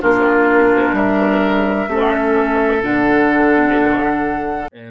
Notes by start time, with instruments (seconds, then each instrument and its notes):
0.00 bassoon A#3, clarinet D4, oboe F4, flute A#4
0.92 bassoon G3, oboe A#4, flute E5
1.87 bassoon A3, clarinet C#4, oboe A4
2.81 bassoon D3, clarinet D4, flute F#5